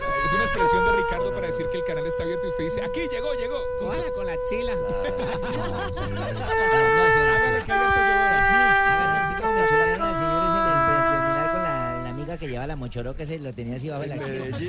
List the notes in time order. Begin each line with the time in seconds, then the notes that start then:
0.00 C#5
0.57 A#4
1.15 B4
6.47 A4
7.69 G4
9.41 A4
9.98 E4